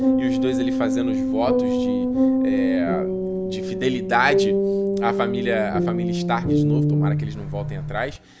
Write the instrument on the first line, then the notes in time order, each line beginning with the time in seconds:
tuba
0.00 C4
1.45 B3
2.14 C4
2.85 F#3
4.28 G3
5.73 F3
6.44 D3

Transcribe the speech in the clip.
e os dois ali fazendo os votos de, é, de fidelidade à família, à família Stark de novo, tomara que eles não voltem atrás.